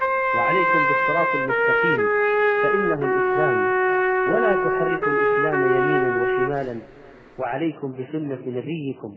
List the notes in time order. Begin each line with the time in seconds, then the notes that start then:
0.00 C5
1.49 A#4
1.97 G#4
3.01 F#4
5.01 G#4
5.52 F#4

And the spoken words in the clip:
وعليكم بالصراط المستقيم فإنه الإسلام. ولا تحركوا الإسلام يمينا وشمالا وعليكم بسنة نبيكم